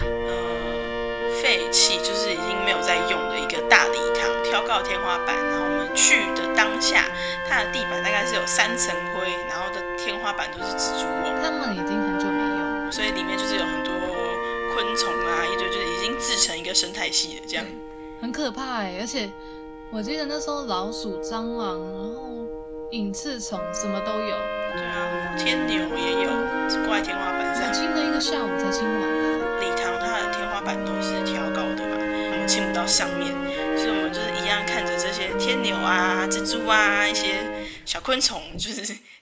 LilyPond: <<
  \new Staff \with { instrumentName = "clarinet" } { \time 4/4 \tempo 4 = 51 d''4. dis''8 f''4 d''4 | g''2 a''2~ | a''4 f''4 g''4 a''4 | ais''2 g''2~ |
g''1 | dis''4 gis''4 g''4 f''4 | g''4 f''4 dis''8 cis''8 c''4 | cis''4 c''4 ais'4 c''4 | }
  \new Staff \with { instrumentName = "oboe" } { \time 4/4 ais'2 c''4 ais'4 | d''4 c''2.~ | c''4 a'4 ais'4 c''4 | d''2 ais'2~ |
ais'1 | c''2 ais'4 gis'4 | cis''4. c''8 ais'4 gis'4~ | gis'8 g'8 gis'4 ais'4. gis'8 | }
  \new Staff \with { instrumentName = "cello" } { \time 4/4 f'1~ | f'8 d'8 e'4 f'2~ | f'4 c'4 d'4 dis'4 | f'2 dis'2~ |
dis'1~ | dis'4 f'8 dis'8 cis'8 dis'8 f'8 dis'8 | cis'8 dis'8 f'4 dis'2 | cis'8 dis'8 f'4 dis'2 | }
  \new Staff \with { instrumentName = "bassoon" } { \time 4/4 ais,4 ais4 a4 ais4 | b4 c'4 f2 | f'4 dis'4 d'4 c'4 | ais2 dis'2~ |
dis'4 dis2. | gis4 f4 ais8 c'8 cis'8 c'8 | ais4. gis8 g4 gis8 g8 | f8 dis8 f4 g4 gis4 | }
>>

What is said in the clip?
呃废弃，就是已经没有在用的一个大礼堂，挑高的天花板。然后我们去的当下，它的地板大概是有三层灰，然后的天花板都是蜘蛛网。他们已经很久没用了。所以里面就是有很多昆虫啊，一堆就是已经制成一个生态系的这样。很可怕哎、而且我记得那时候老鼠、蟑螂，然后隐翅虫什么都有。对啊，什么天牛也有挂在天花板上。我清了一个下午才清完吧。礼堂它的天花板都是挑高的嘛，我们清不到上面，所以我们就是一样看着这些天牛啊、蜘蛛啊、一些小昆虫，就是